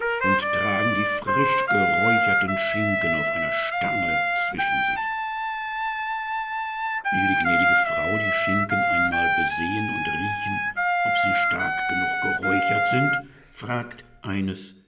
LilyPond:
\new Staff \with { instrumentName = "trumpet" } { \time 4/4 \tempo 4 = 145 ais'8 c''8 d''2 c''4 | f''2 e''2~ | e''4 f''2 g''4 | a''1~ |
a''4 g''4 f''4 e''4~ | e''4 f''4 g''4 gis''4~ | gis''2 f''2 | fis''2 f''2 | }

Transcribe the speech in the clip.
und tragen die frisch geräucherten Schinken auf einer Stange zwischen sich. Will die gnädige Frau die Schinken einmal besehen und riechen ob sie stark genug geräuchert sind, fragt eines